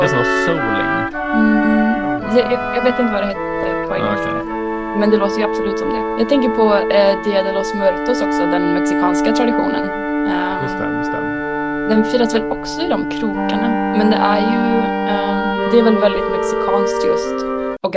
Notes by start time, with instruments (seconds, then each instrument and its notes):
0.00 bassoon C#4, clarinet F#4, oboe A4, flute E5
0.55 clarinet E4, oboe G4
1.11 bassoon D4, clarinet D4, oboe F#4, flute F#5
2.19 bassoon G#3, clarinet B3, oboe B4, flute E5
3.31 bassoon E3, clarinet E4, oboe A4
3.87 oboe G#4, flute D5
4.44 bassoon A3, oboe A4, flute C#5
7.75 clarinet D4, bassoon D4, flute F#5
11.12 bassoon D3
13.33 bassoon G3, oboe A#4, flute G5
15.54 clarinet G4, flute D5
16.12 bassoon A3
16.67 bassoon A#3
17.22 bassoon C4